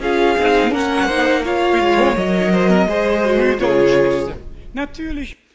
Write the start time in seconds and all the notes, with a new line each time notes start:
0.00 C#4 F4 G#4 F5
0.38 C4 D#4
0.71 A#3 C#4 A#4 F#5
1.06 D#4 C5
1.44 F4 C#5 F5
1.79 G#3
2.15 F#3 A#4 D#5
2.52 C5
2.69 A#4
2.87 G#3 G#4 C5
3.24 F#4
3.57 C#3 F4 G#4 C#5